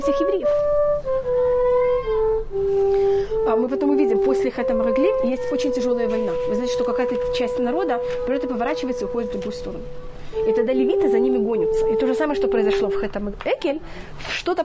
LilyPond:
\new Staff \with { instrumentName = "horn" } { \time 4/4 \tempo 4 = 146 cis''4 d''4. c''8 b'4~ | b'4 a'4 g'2 | a'4 g'2 c''4~ | c''4 b'2.~ |
b'1~ | b'1~ | b'4 a'4 g'2 | a'2 g'2 | }